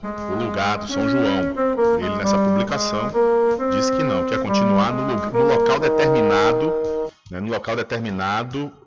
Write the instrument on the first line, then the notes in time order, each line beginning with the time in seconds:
bassoon
0.03 G#3
0.88 C#4
1.55 C4
1.76 A#3
2.00 G#3
2.22 G3
2.67 G#3
3.13 A#3
3.57 C4
4.47 G3
4.87 G#3
5.32 A#3
5.78 D#3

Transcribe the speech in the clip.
o lugar do São João. Ele, nessa publicação, disse que não, quer continuar no, no local determinado, né, no local determinado